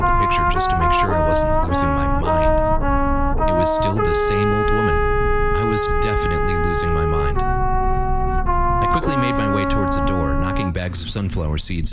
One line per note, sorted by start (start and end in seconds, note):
0.00 0.54 F4
0.54 0.80 F#4
0.80 1.08 F4
1.10 1.66 D#4
1.67 2.24 C#4
2.26 2.80 D#4
2.80 3.37 C#4
3.38 3.95 D#4
3.97 7.35 G#4
7.35 8.45 F#4
8.45 9.02 F4
9.04 10.74 C#4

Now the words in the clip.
at the picture just to make sure I wasn't losing my mind. It was still the same old woman. I was definitely losing my mind. I quickly made my way towards the door, knocking bags of sunflower seeds